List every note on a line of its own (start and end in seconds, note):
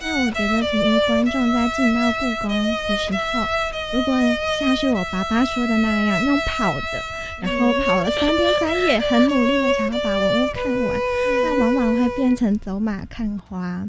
0.00 0.31 F#5
0.34 0.61 E5
0.61 1.23 D5
1.25 2.48 E5
2.48 3.10 D#5
3.12 3.72 E5
3.72 4.94 D#5
4.94 7.42 E5
7.45 8.04 C#5
8.04 8.66 D5
8.67 8.98 E5
8.99 9.28 D5
9.28 9.90 C#5
9.92 10.54 D5
10.54 12.39 B4